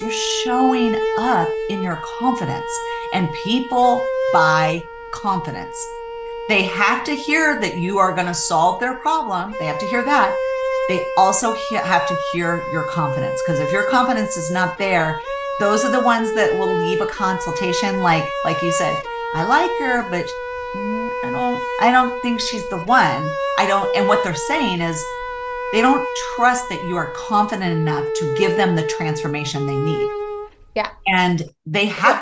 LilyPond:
\new Staff \with { instrumentName = "violin" } { \time 4/4 \tempo 4 = 63 a'2 ais'2 | c''4 ais'2.~ | ais'2 c''2 | cis''4 c''2~ c''8 ais'8 |
cis''4 a'4 b'4 cis''4 | ais'4 b'2. | cis''4 b'8 ais'8 b'2~ | b'4 a'2 gis'4 | }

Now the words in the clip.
You're showing up in your confidence, and people buy confidence. They have to hear that you are going to solve their problem. They have to hear that. They also he- have to hear your confidence because if your confidence is not there, those are the ones that will leave a consultation like like you said, I like her, but mm, I don't I don't think she's the one. I don't and what they're saying is they don't trust that you are confident enough to give them the transformation they need. Yeah. And they have yeah.